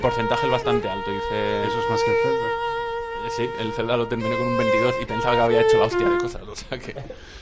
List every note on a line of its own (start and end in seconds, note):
0.00 0.62 A#4
0.62 0.82 G#4
0.82 4.20 A#4
4.20 5.04 C5
5.08 5.49 A#4
5.49 5.90 A4
5.90 6.33 F4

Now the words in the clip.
porcentaje es bastante alto. Hice... Eso es más que el Zelda. Eh, Sí, el Zelda lo terminé con un 22 y pensaba que había hecho la hostia de cosas, o sea que...